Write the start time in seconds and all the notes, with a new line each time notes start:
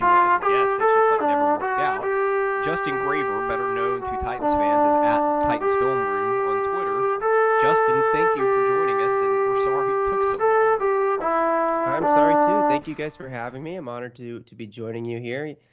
0.00 F4
0.41 G4
0.79 A4
1.20 D4
1.60 F#4
2.02 G4
4.01 F#4
4.40 D4
5.60 G4
7.20 A4
8.38 G4
10.38 A4
10.79 G4
11.20 E4
12.02 D4